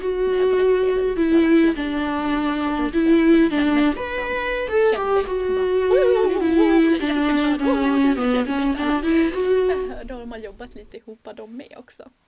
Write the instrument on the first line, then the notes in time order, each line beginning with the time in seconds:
viola
0.00 F#4
1.16 E4
1.75 D4
2.93 E4
3.50 D4
3.96 B4
4.68 A4
4.95 G4
5.26 F#4
6.40 E4
7.00 D4
7.59 C#4
8.16 B3
8.46 C#4
8.77 D4
9.02 E4
9.32 F#4